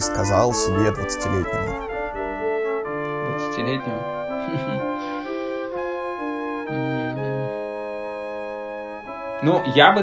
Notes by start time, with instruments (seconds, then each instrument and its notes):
0.00 trombone D4, tuba D4, horn F4, trumpet A4
0.23 trumpet B4
0.47 trombone A3, tuba A3, horn E4, trumpet C#5
0.73 trombone A4
0.94 tuba B3, horn D4, trombone G4, trumpet D5
1.20 trombone F4
1.40 tuba C#4, trombone E4, horn A4, trumpet E5
1.65 tuba A3, trombone C#4, trumpet F5
1.80 trumpet G5
1.88 trombone D4, tuba D4, trumpet F5
2.12 tuba G3, horn A#4, trumpet E5
2.36 tuba A3, horn A4
2.62 trombone C#4
2.83 tuba D3, trombone F4, trumpet D5
3.32 tuba D4
3.58 tuba C4
3.79 tuba B3, horn D5, trumpet G5
4.27 tuba C4, trombone E4
4.50 horn C5
4.78 tuba D4, trombone F4
4.98 horn B4
5.23 tuba E4, trombone G4, horn C5
5.71 tuba F4, trombone F4, trumpet G#5
6.17 tuba D4, horn A#4
6.64 tuba D#4, trombone D#4, trumpet G5
7.14 tuba G#3, horn C5, trumpet G#5
9.05 tuba C#4, trombone E4, horn C#5
9.53 tuba F#3, trumpet A5